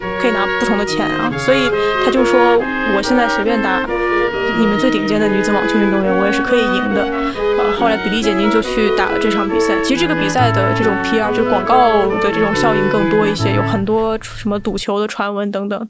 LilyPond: <<
  \new Staff \with { instrumentName = "oboe" } { \time 4/4 \tempo 4 = 139 cis''2 dis''4 f''4 | dis''4 cis''4 c''4 ais'4 | c''4 d''4 dis''2 | b'2 cis''4 dis''4 |
fis''8 e''8 dis''8 e''8 fis''4 e''4 | dis''4 e''4 cis''4 b'4 | a'2 b'4 cis''4 | d''8 cis''8 b'2 a'4 | }
  \new Staff \with { instrumentName = "oboe" } { \time 4/4 ais'2~ ais'8 c''8 cis''4 | c''4 ais'4 gis'4 g'4 | a'4 ais'2. | gis'2 fis'2~ |
fis'4 b'4 ais'4 gis'8 ais'8 | b'2 a'4 gis'4 | e'4 fis'4. e'4. | a'2 gis'4 e'4 | }
  \new Staff \with { instrumentName = "viola" } { \time 4/4 fis'2. gis'4~ | gis'8 fis'8 f'4 dis'2~ | dis'4 f'4 ais4 dis'4~ | dis'4 e'4 cis'4 b4 |
cis'4 gis'4 cis'8 dis'8 e'4 | fis'4 e'2~ e'8 d'8 | cis'2 b4 a4~ | a4 fis'4 e'8 d'8 cis'4 | }
  \new Staff \with { instrumentName = "tuba" } { \time 4/4 fis2 dis4 cis4 | gis4 ais4 c'4 cis'4 | c'4 ais8 gis16 ais16 g8 f8 dis4 | gis2 ais4 b4 |
ais4 gis4 fis4 cis'4 | b8 a8 gis4 a4 e4 | a,4 fis4 gis4 a8 gis8 | fis8 e8 d4 e4 a,4 | }
>>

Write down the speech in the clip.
可以拿不同的钱啊。所以他就说我现在随便打。你们最顶尖的女子网球运动员，我也是可以赢的。呃，后来比利简金就去打了这场比赛。其实这个比赛的这种 PR 就是广告的这种效应更多一些，有很多什么赌球的传闻等等。